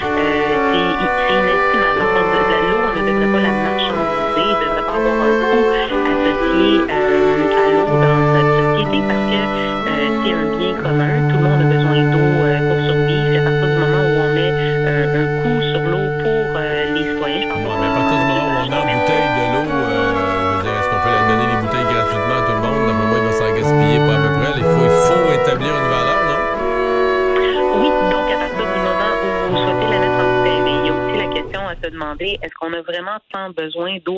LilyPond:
<<
  \new Staff \with { instrumentName = "oboe" } { \time 4/4 \tempo 4 = 61 d''1 | e''4 c''4 b'4 a'4 | d''4 e''2 fis''4~ | fis''1~ |
fis''4. g''8 a''4 g''4 | fis''8 e''8 d''4 e''8 d''8 cis''4 | fis''4 e''4 d''4 cis''4 | b'4 cis''4 b'2 | }
  \new Staff \with { instrumentName = "viola" } { \time 4/4 a'4 b'4 c''4 b'4~ | b'4 a'4 d'8 e'8 fis'8 g'8 | a'4 b'4 a'2~ | a'1~ |
a'2. b'4 | cis''4 b'2 a'4~ | a'4 gis'8 ais'8 b'4 fis'4~ | fis'8 b'4 ais'8 fis'2 | }
  \new Staff \with { instrumentName = "trombone" } { \time 4/4 fis'4. g'8 a'4 g'8 fis'8 | e'4. fis'8 g'4 d'4~ | d'2 cis'4 d'4~ | d'1~ |
d'2 e'4 d'4 | cis'4 fis'4 e'2 | d'8 cis'8 b4 e'2 | d'4 e'4 d'2 | }
  \new Staff \with { instrumentName = "double bass" } { \time 4/4 d'8 cis'8 b4 fis4 g4 | gis4 a4 b8 c'8 d'4 | d4 g4 a4 d4~ | d1~ |
d4 d'4 cis'4 b4 | ais4 b8 a8 gis4 a4 | d4 e8 fis8 gis4 ais4 | b4 fis4 b,2 | }
>>